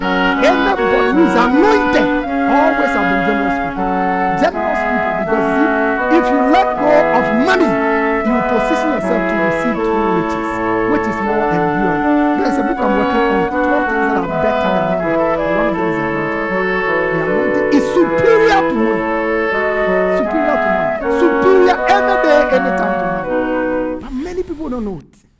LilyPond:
<<
  \new Staff \with { instrumentName = "flute" } { \time 4/4 \tempo 4 = 80 fis''2. f''4~ | f''4 fis''4 e''2 | dis''4 e''2.~ | e''4 cis''2 fis''4~ |
fis''2. e''4~ | e''8 d''8 cis''2 b'4~ | b'4 cis''4 dis''4 e''4 | cis''4 dis''4 cis''4 b'4 | }
  \new Staff \with { instrumentName = "oboe" } { \time 4/4 ais'8 b'8 cis''8 ais'8 b'4 gis'4~ | gis'4 a'4 gis'4 fis'4~ | fis'4 gis'4 a'4 b'4 | gis'4 a'2.~ |
a'4 cis''4 fis'4 b'4 | gis'16 a'16 gis'8 a'2. | gis'4 a'2 gis'4 | fis'1 | }
  \new Staff \with { instrumentName = "clarinet" } { \time 4/4 cis'4 fis'8 e'8 d'4 cis'4~ | cis'2 b4 cis'4 | b2 cis'4 b4 | e'2. d'4~ |
d'4 cis'4 d'8 cis'8 b4 | e'2 fis'2 | e'2 fis'4 b4 | cis'4 b4 ais4 dis'4 | }
  \new Staff \with { instrumentName = "bassoon" } { \time 4/4 fis8 gis8 ais8 fis8 b4 cis'4 | cis4 fis4 gis4 a4 | b4 e4 a4 gis4 | fis8 e8 a4 a,4 d4 |
d'8 cis'8 b8 ais8 b8 a8 gis8 fis8 | e4 a8 gis8 fis8 e8 d4 | e4 a4 gis8 fis8 gis4 | ais4 b4 fis4 b,4 | }
>>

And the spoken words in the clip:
Anybody who is anointed always have been generous people. Generous people, because you see, if you let go of money, you position yourself to receive true riches, which is more enduring. There's a book I'm working on 12 things that are better than money, and one of them is the anointing. The anointing is superior to money. Superior to money. Superior any day, any time to money. But many people don't know it.